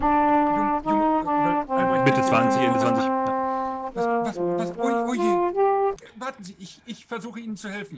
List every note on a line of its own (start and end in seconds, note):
0.00 0.81 D4
0.83 1.23 D#4
1.23 1.64 D4
1.65 3.91 C4
3.92 4.32 A#3
4.32 4.73 F3
4.75 5.14 A#3
5.14 5.52 F4
5.52 5.93 G4